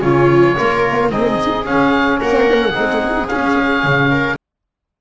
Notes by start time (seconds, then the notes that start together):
0.00 C#3 C#4 F4 C#5
0.56 A#3 F4 A#4
1.10 C4 D#4 G#4 D#5
1.64 C#4 F5
2.20 A#3 A#4 F#5
2.69 C4 D#4 G#4
3.27 C#4 F5
3.83 C#3
4.11 A#4